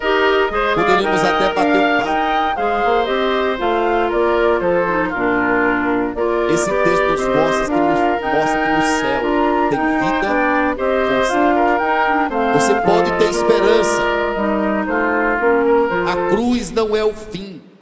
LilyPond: <<
  \new Staff \with { instrumentName = "flute" } { \time 4/4 \tempo 4 = 117 dis''4. f''8 g''4 f''4 | g''4 f''4 dis''4 f''4 | d''4 c''4 ais'2 | d''2 dis''4 f''4 |
g''4. gis''8 ais''4 g''4~ | g''4 dis''4 f''4 g''4 | f''4. dis''8 d''2 | dis''4 c''4 ais'4 c''4 | }
  \new Staff \with { instrumentName = "oboe" } { \time 4/4 ais'4 c''8 d''8 dis''4 f''4 | dis''4 c''2. | ais'4 a'4 f'2 | ais'4 d''4 c''4 ais'4~ |
ais'2.~ ais'8 c''8 | d''4 c''4. ais'4. | c''4 a'4 ais'2~ | ais'4 f'4. ais'4 a'8 | }
  \new Staff \with { instrumentName = "clarinet" } { \time 4/4 g'4 gis'4 ais'2~ | ais'4 gis'4 g'4 f'4~ | f'4. dis'8 d'2 | f'4 g'2 f'4 |
dis'2 f'4 dis'4 | d'4 g'4 f'4 dis'8 d'8 | c'4 f'2. | dis'2 cis'4 f'4 | }
  \new Staff \with { instrumentName = "bassoon" } { \time 4/4 dis'4 gis4 dis'4 d'4 | dis'4 gis8 ais8 c'4 a4 | ais4 f4 ais,2 | ais4 b4 c'4 d'4 |
dis'2 d'4 dis'4 | b4 c'4 d'4 dis'4 | a4 f4 ais4 gis4 | g4 a4 ais4 f4 | }
>>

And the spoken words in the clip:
Poderemos até bater um papo. Esse texto nos mostra que, nos, mostra que no céu tem vida consciente. Você pode ter esperança. A cruz não é o fim.